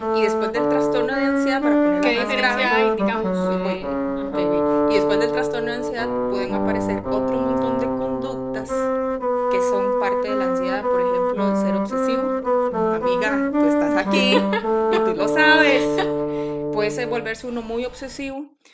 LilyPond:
\new Staff \with { instrumentName = "bassoon" } { \time 4/4 \tempo 4 = 111 a4 d4 cis'4 d'4 | gis4 a8 g16 a16 fis4 cis4 | d2. b,4 | g,4 c2. |
c'4 b2 c'4 | b4 g4 c'4 b8 a8 | b8 cis'8 d'4 g4 a4 | d1 | }